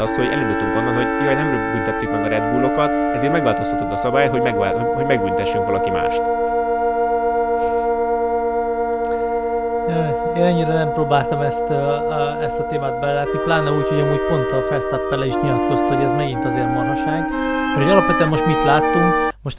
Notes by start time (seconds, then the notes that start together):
0.00 C#4 E4 A4 G5
2.03 D4 F5
4.08 A#3 A#4
13.23 D#4 G4 D#5
15.26 D4 F4 F5
16.29 C#4 D#4 G5
17.30 C4 C5 G#5
17.78 D5
18.30 A#3 D#5 G5
18.82 D5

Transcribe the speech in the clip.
az, hogy elindultunk onnan, hogy jaj, nem büntettük meg a Red Bullokat, ezért megváltoztatunk a szabályt, hogy, megvált, hogy, megbüntessünk valaki mást. Én ennyire nem próbáltam ezt, ezt a témát belátni, pláne úgy, hogy amúgy pont a Verstappen is nyilatkozta, hogy ez megint azért marhaság, mert hogy alapvetően most mit láttunk, most